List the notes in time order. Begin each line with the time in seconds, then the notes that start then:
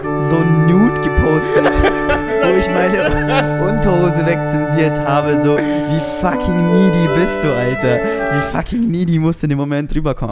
0.00 D3 F#4 A4 D5
1.54 D4
2.26 A3 C#4 E5
2.99 D3 D4 F#5
5.22 D4
5.95 C#4
6.30 B3 B4
6.67 A3
7.05 G3 E5
7.78 A3 C#4 A4
8.18 G4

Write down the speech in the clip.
so ein Nude gepostet, wo ich meine Unterhose wegzensiert habe, so, wie fucking needy bist du, Alter. Wie fucking needy musst du in dem Moment rüberkommen.